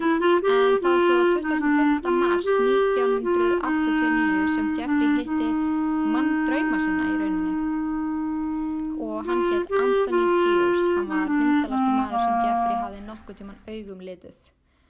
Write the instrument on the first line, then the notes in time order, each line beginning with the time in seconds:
clarinet
0.00 E4
0.20 F4
0.41 G4
0.80 F4
1.40 D#4
1.59 D4
2.02 F4
2.43 G4
3.22 F4
3.61 D#4
4.83 D4
5.23 D#4
9.24 F4
9.69 G4
10.08 F4
11.06 D#4
11.26 D4
11.66 C4
12.09 A#3